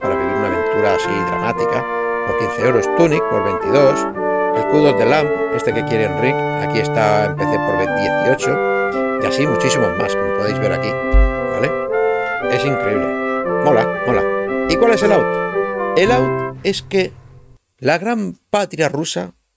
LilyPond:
<<
  \new Staff \with { instrumentName = "trumpet" } { \time 4/4 \tempo 4 = 116 c''2. d''4~ | d''2 cis''4 a'4 | d''8. e''2~ e''16 fis''4~ | fis''2~ fis''16 a''4 g''8.~ |
g''16 f''4 e''8 d''2~ d''16~ | d''16 e''2~ e''8. f''4 | g''8 f''8 e''4 d''2 | e''8 d''2~ d''8 c''4 | }
  \new Staff \with { instrumentName = "horn" } { \time 4/4 g'4 a'2 ais'4~ | ais'4 g'4 a'4 e'4 | a'4 b'4 a'2~ | a'2~ a'16 d''4.~ d''16~ |
d''16 b'4 c''2 b'8.~ | b'16 c''2.~ c''8. | d''4. c''4. b'4 | c''2 b'4 g'4 | }
  \new Staff \with { instrumentName = "trombone" } { \time 4/4 e'2 f'2~ | f'4 e'8 d'8 e'4 cis'4 | d'2 cis'4 d'4~ | d'2~ d'16 f'4 d'8.~ |
d'16 g'2 a'4 g'8.~ | g'2. a'4 | g'2 a'4 g'4~ | g'4 a'4 g'8 f'8 e'4 | }
  \new Staff \with { instrumentName = "tuba" } { \time 4/4 c'4 a4 f4 ais4~ | ais2 a4 g4 | fis4 g4 a4 d4~ | d2~ d16 d'4 b8.~ |
b16 g4 c'4 f4 g8.~ | g16 c4 c'8. b4 a4 | b4 c'4 f4 g4 | c'4 f4 g4 c4 | }
>>